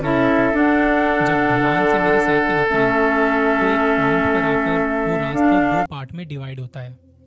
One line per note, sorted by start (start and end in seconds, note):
0.00 0.53 C#4
0.00 0.53 E4
0.00 5.86 A4
0.00 0.56 E5
0.53 2.65 D4
0.53 1.59 D4
0.53 2.68 F#5
1.61 2.67 D3
2.68 5.31 A3
2.68 5.35 C#4
2.68 5.34 E5
5.31 5.84 D4
5.31 5.86 D4
5.31 5.86 F5